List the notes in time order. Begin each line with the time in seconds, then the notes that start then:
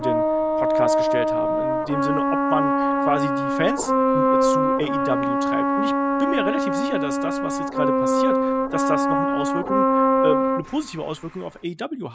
0.00 D#4
1.88 C#4
3.85 C4
4.83 C#4
7.72 C4
8.69 C#4
9.67 C4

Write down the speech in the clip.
den Podcast gestellt haben. In dem Sinne, ob man quasi die Fans zu AEW treibt. Und ich bin mir relativ sicher, dass das, was jetzt gerade passiert, dass das noch eine Auswirkung, äh, eine positive Auswirkung auf AEW